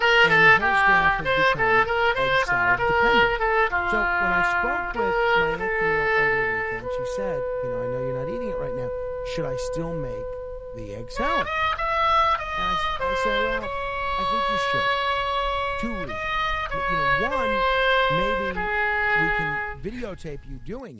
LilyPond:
\new Staff \with { instrumentName = "oboe" } { \time 4/4 \tempo 4 = 97 ais'8 a'8 g'4 c''8 a'8 ais'8 c''8 | f'8 ais'4 a'8 f'2 | ais'4 a'2 b'4~ | b'1~ |
b'2 cis''8 dis''8 e''4 | dis''4 c''4 cis''2~ | cis''2 dis''4 cis''4 | c''2 gis'2 | }